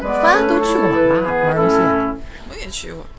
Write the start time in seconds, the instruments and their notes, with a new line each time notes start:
0.00 bassoon G#3, clarinet B3, oboe B4, flute D5
0.32 bassoon A3, clarinet C#4, flute C#5
0.46 clarinet D4
0.60 clarinet E4, oboe A4
0.90 bassoon E3, flute B4
1.24 clarinet B3, oboe G#4
1.53 bassoon A2, clarinet C#4, oboe E4, flute A4